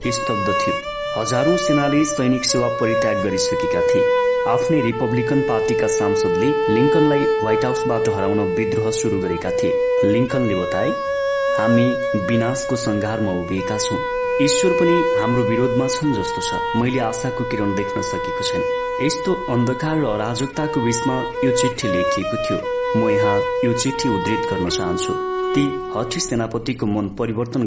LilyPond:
\new Staff \with { instrumentName = "violin" } { \time 4/4 \tempo 4 = 73 cis''4 d''2 cis''4 | b'2 a'2~ | a'2.~ a'8 b'8~ | b'8 cis''2.~ cis''8~ |
cis''8 b'2. ais'8~ | ais'8 b'2.~ b'8~ | b'4 ais'4 b'8 cis''8 dis''8 b'8~ | b'4 ais'4 fis'2 | }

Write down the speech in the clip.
स्तब्ध थियो। हजारौं सेनाले सैनिक सेवा परित्याग गरिसकेका थिए। आफ्नै रिपब्लिकन पार्टीका सांसदले लिङ्कनलाई व्हाइट हाउसबाट हराउन विद्रोह शुरू गरेका थिए। लिङ्कनले बताए हामी विनाशको संघारमा उभिएका छौं। ईश्वर पनि हाम्रो विरोधमा छन् जस्तो छ। मैले आशाको किरण देख्न सकेको छैन। यस्तो अन्धकार र अराजकताको बीचमा यो चिठी लेखिएको थियो। म यहाँ यो चिठी उद्धृत गर्न चाहन्छु। ती हठी सेनापतिको मन परिवर्तन